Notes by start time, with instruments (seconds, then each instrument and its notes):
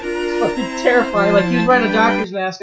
0.00 cello D4, viola F4, violin A#4 A#5
0.54 viola C4, cello E4, violin C5
1.13 cello F3, viola F4, violin A5
1.42 viola E4
1.68 cello G3, viola D4, violin B4 G5